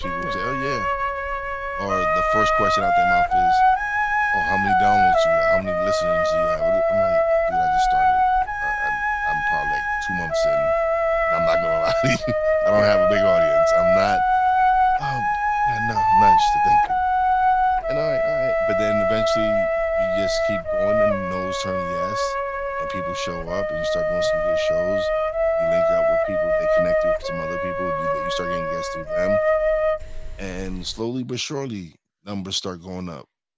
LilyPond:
\new Staff \with { instrumentName = "flute" } { \time 4/4 \tempo 4 = 64 cis''2 dis''4 f''8 fis''8 | gis''4 fis''8 e''8 dis''4 e''4 | fis''4 gis''2 e''4~ | e''4 dis''4 e''4 fis''4 |
gis''4 a''8 gis''8 fis''4 e''4~ | e''2 dis''8 cis''4.~ | cis''4 dis''2 e''4 | dis''4 cis''2 dis''4 | }